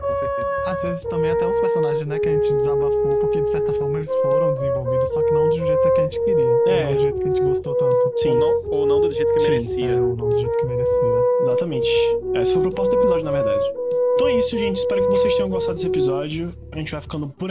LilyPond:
\new Staff \with { instrumentName = "horn" } { \time 4/4 \tempo 4 = 118 cis''2 ais'2 | gis'1 | c''4 cis''8 c''8 ais'4 c''4 | ais'4. gis'8 fis'4 b'4 |
ais'4 gis'4 ais'4 fis'4 | gis'8 ais'8 b'2 ais'4 | fis'4 b'4 cis''4 b'4~ | b'8 ais'8 b'4. ais'8 fis'4 | }